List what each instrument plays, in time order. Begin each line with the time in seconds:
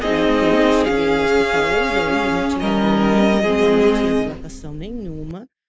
0.00 cello C4, viola D#4, violin G#4 D#5
0.84 viola C#4, cello C#4, violin F5
2.59 cello G3, violin A#4 D#5
3.41 cello G#3, viola C4, violin G#4